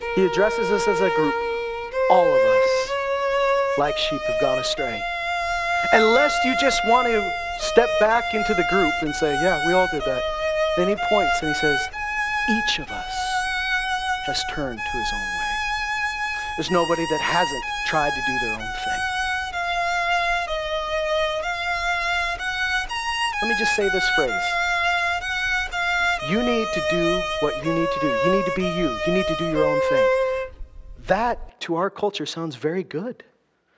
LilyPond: \new Staff \with { instrumentName = "violin" } { \time 4/4 \tempo 4 = 63 ais'2 c''4 cis''4 | dis''4 f''2. | dis''8 f''4 fis''4 dis''4 f''8 | fis''8 gis''4 fis''2 gis''8~ |
gis''4. ais''4 gis''4 fis''8~ | fis''8 f''4 dis''4 f''4 fis''8 | ais''8 gis''8 fis''8 f''4 fis''8 f''8 dis''8~ | dis''4 cis''4 dis''4 c''4 | }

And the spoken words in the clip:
He addresses us as a group. All of us, like sheep, have gone astray. And lest you just want to step back into the group and say, Yeah, we all did that, then he points and he says, Each of us has turned to his own way. There's nobody that hasn't tried to do their own thing. Let me just say this phrase. You need to do what you need to do. You need to be you. You need to do your own thing. That, to our culture, sounds very good.